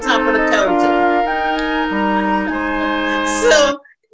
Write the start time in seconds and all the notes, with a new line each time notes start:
0.00 C4 D#4 A4 C5
0.35 D#5
0.63 D4 F4 A#4 F5
1.23 D#4 G5
1.55 G#5
1.90 G3 A#5
2.47 G#3 C5 G#5